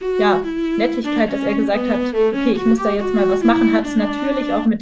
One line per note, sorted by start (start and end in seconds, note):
0.01 0.43 F#4
0.43 1.03 E4
1.03 1.25 D4
1.28 1.70 C#4
1.72 2.13 B3
2.13 2.32 A3
2.32 2.53 C#4
2.56 2.77 F#4
2.77 2.98 G4
3.00 3.41 F#4
3.41 3.83 E4
3.83 4.68 D4